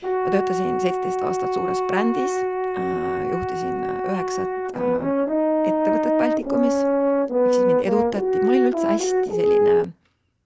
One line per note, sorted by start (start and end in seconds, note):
0.02 4.73 F#4
4.73 5.00 B3
5.00 5.27 C#4
5.27 6.42 D#4
6.44 7.29 C#4
7.29 7.85 B3
7.85 8.14 A#3
8.17 8.72 F#4
8.72 8.99 E4
8.99 9.28 F#4
9.29 9.84 G#4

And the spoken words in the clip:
ma töötasin seitseteist aastat suures brändis äh,, juhtisin üheksat äh, ettevõtet Baltikumis, ehk siis mind edutati, ma olin üldse hästi selline,